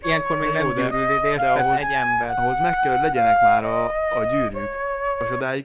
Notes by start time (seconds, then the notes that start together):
0.02 C#5
0.89 D#5
1.37 F5
1.56 F#5
1.80 G#5
2.26 F#5
3.15 F5
3.60 D#5
4.53 C#5